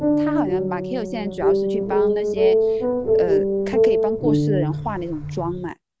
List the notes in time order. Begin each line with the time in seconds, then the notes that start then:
0.00 D4
0.45 F#3
1.40 G3
1.88 G#3
2.35 A3
2.81 B3
3.06 A3
3.26 G3
3.72 A3
4.22 D3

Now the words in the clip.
他好像马 Q 现在主要是去帮那些 呃，他可以帮过世的人化那种妆嘛，